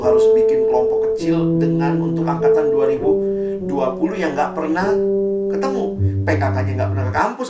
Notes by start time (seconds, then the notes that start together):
0.02 A3
1.19 E3
2.38 A3
3.02 G3
3.60 F#3
4.82 G3
5.97 G2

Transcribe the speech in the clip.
harus bikin kelompok kecil dengan untuk angkatan 2020 yang nggak pernah ketemu. PKK-nya nggak pernah ke kampus,